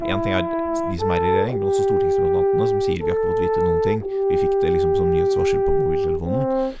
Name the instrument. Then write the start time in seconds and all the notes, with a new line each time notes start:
horn
0.00 E4
0.98 A4
1.50 G4
3.00 A4
4.01 G4
6.23 C4